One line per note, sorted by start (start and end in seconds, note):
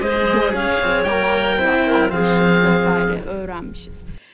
0.00 0.53 G#3
0.00 1.06 G#4
0.00 0.54 C5
0.00 0.53 D#5
0.53 0.79 C#4
0.53 1.57 C#5
0.53 1.03 F5
0.80 1.06 C4
1.03 1.57 A#3
1.03 1.59 A#4
1.03 2.09 G5
1.57 2.10 C4
1.57 2.09 E4
1.57 1.83 C5
1.86 2.12 A#4
2.09 3.17 F3
2.09 3.14 C4
2.09 3.18 G#4
2.09 3.15 F5